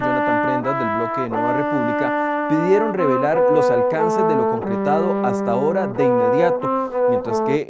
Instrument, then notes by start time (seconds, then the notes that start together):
trombone
0.00 D4
0.63 E4
1.34 D4
2.96 C4
3.31 B3
3.96 A3
4.63 G3
5.96 B3
6.59 C4
6.90 B3
7.27 A3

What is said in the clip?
Jonathan Prendas del bloque de Nueva República pidieron revelar los alcances de lo concretado hasta ahora de inmediato, mientras que